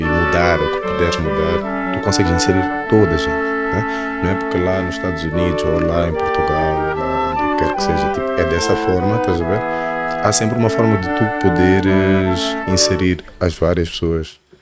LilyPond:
<<
  \new Staff \with { instrumentName = "flute" } { \time 4/4 \tempo 4 = 147 d''1 | e''4 fis''2 e''4~ | e''1~ | e''4 d''2 g''4~ |
g''4 a''2 g''4 | e''4 fis''2 e''4~ | e''2. fis''4~ | fis''4 e''2 d''4 | }
  \new Staff \with { instrumentName = "oboe" } { \time 4/4 a'4 b'4 c''4 b'4 | a'1~ | a'1~ | a'2. d''4~ |
d''8 ais'8 e''4 d''8 c''8 b'4 | c''2 b'4 gis'4~ | gis'2 a'2~ | a'4 b'4 a'2 | }
  \new Staff \with { instrumentName = "clarinet" } { \time 4/4 fis'4. g'8 a'4 g'4 | cis'4 d'2 cis'4~ | cis'1~ | cis'4 fis'2 g'4~ |
g'2 fis'4 g'4~ | g'4 e'4 dis'4 b4~ | b2 cis'4 d'4~ | d'2 cis'4 fis'4 | }
  \new Staff \with { instrumentName = "bassoon" } { \time 4/4 d'8 cis'8 b4 fis4 g4~ | g8 fis8 d8 e8 fis8 d8 a4~ | a1~ | a4 d4 d'8 c'8 ais4 |
dis'4 c'4 d'4 g4 | c'4 a4 b4 e4~ | e2 a4 d'4 | d4 g4 a4 d4 | }
>>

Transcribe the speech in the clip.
E mudar o que puderes mudar, tu consegues inserir toda a gente. né? Não é porque lá nos Estados Unidos, ou lá em Portugal, ou lá onde quer que seja, tipo, é dessa forma, estás a ver? Há sempre uma forma de tu poderes inserir as várias pessoas